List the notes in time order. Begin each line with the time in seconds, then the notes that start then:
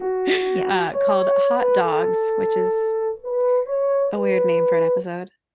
0.00 F#4
0.92 C#5
1.59 B4
1.81 A4
3.23 B4
3.66 C#5
4.15 B4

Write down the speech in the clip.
Yes. Uh, called Hot Dogs, which is a weird name for an episode.